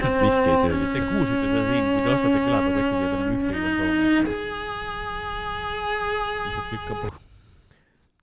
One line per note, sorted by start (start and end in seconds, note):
0.00 0.70 C4
0.70 3.53 C#4
3.53 4.24 D#4
4.25 7.09 G#4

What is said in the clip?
miski ei te söövita. kuulsite seda siin, kui te ostate külapäevakotti, te ei pea enam ühtegi kondoomi ostma. lihtsalt lükka po-